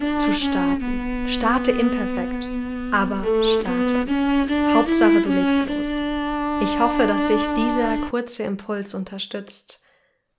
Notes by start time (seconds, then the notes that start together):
0.00 D4
0.40 C#4
0.80 B3
3.23 A3
3.66 B3
4.07 C#4
4.48 D4
4.86 E4
5.25 C#4
5.67 D4